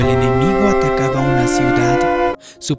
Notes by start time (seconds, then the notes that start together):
0.00 C4 G4 C5 E5
1.15 D4 F4 F5
1.78 B4